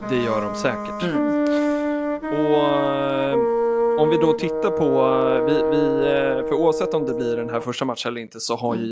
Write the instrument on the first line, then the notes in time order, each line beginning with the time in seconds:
bassoon
0.00 G#3
1.11 D4
2.21 D#4
3.30 A#3
4.37 D#3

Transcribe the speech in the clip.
Det gör de säkert. Mm. Och eh, om vi då tittar på, eh, vi, vi, eh, för oavsett om det blir den här första matchen eller inte så har ju Mm.